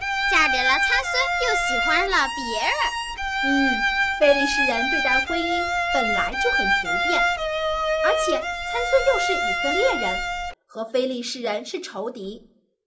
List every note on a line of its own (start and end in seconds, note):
0.00 1.02 G5
1.02 2.08 F5
2.11 3.16 A#5
3.17 4.21 G5
4.21 4.72 G#5
4.72 5.25 G5
5.26 6.31 F5
6.32 6.84 G5
6.84 7.37 F5
7.37 8.42 D#5
8.42 10.52 F5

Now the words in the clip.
嫁给了参孙，又喜欢了别人。嗯，非利士人对待婚姻本来就很随便，而且参孙又是以色列人。和非利士人是仇敌，